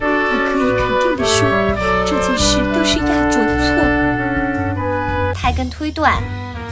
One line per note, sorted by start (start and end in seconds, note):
0.00 0.28 D4
0.00 1.16 F#4
0.00 0.58 A4
0.00 1.15 D5
0.28 0.58 C#4
0.59 1.20 B3
0.59 1.17 B4
1.16 1.49 A3
1.16 1.76 G4
1.16 1.75 C#5
1.16 1.76 E5
1.49 1.78 G3
1.75 2.37 F#3
1.75 2.35 A4
1.75 2.04 D5
1.75 2.65 D5
2.10 2.40 C5
2.35 2.96 G3
2.35 5.32 D4
2.35 2.97 B4
2.69 2.98 E5
2.97 3.56 D3
2.97 4.75 A4
2.97 4.76 F#5
3.56 4.16 D4
4.17 4.75 C#4
4.75 5.33 B3
4.75 5.33 B4
4.75 5.33 G#5